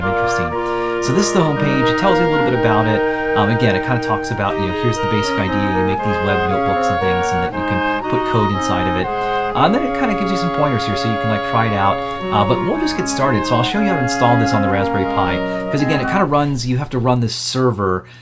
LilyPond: <<
  \new Staff \with { instrumentName = "flute" } { \time 4/4 \tempo 4 = 118 d''2. dis''4 | f''4 g''2.~ | g''8. ais''2 gis''4~ gis''16~ | gis''16 fis''8 f''4 fis''4 gis''4 ais''16~ |
ais''8. gis''4 fis''4 f''4~ f''16~ | f''1 | ais''4 gis''4. fis''8 f''4~ | f''2 dis''2 | }
  \new Staff \with { instrumentName = "oboe" } { \time 4/4 f'4 ais'2.~ | ais'1~ | ais'8. dis''2. c''16~ | c''8. cis''2 c''4 dis''16~ |
dis''4.~ dis''16 c''4 cis''4~ cis''16~ | cis''1~ | cis''2 c''4 gis'4~ | gis'4 ais'2 gis'8 fis'8 | }
  \new Staff \with { instrumentName = "clarinet" } { \time 4/4 ais4 f'2 dis'4~ | dis'8 d'8 dis'2.~ | dis'8. g'8 gis'8 ais'4 dis'4 gis'16~ | gis'4.~ gis'16 ais'4 dis'4 fis'16~ |
fis'8. dis'4 gis'2~ gis'16~ | gis'1 | fis'8 f'8 dis'8 cis'8 dis'4 cis'4~ | cis'2. c'4 | }
  \new Staff \with { instrumentName = "bassoon" } { \time 4/4 ais,4 ais4 gis4 g8 dis8 | ais4 dis2.~ | dis8. dis'4. cis'8 c'8 ais8 gis16~ | gis8. cis'8 c'8 ais4 gis4 dis'16~ |
dis'8. c'4 gis4 cis'4~ cis'16~ | cis'2. cis4 | fis4 gis2 cis4 | cis'8 c'8 ais8 gis8 fis4 gis4 | }
>>